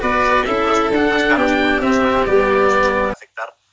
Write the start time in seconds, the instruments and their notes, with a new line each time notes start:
0.00 tuba B3, cello F#4, violin B4, oboe D5
0.45 tuba C#4, cello E4, violin A4, oboe E5
0.91 tuba D4, cello D4, oboe F#5
1.36 tuba B3, violin G4, oboe G5
1.80 tuba C4, cello C4, oboe E5
2.26 tuba G3, cello B3, oboe D5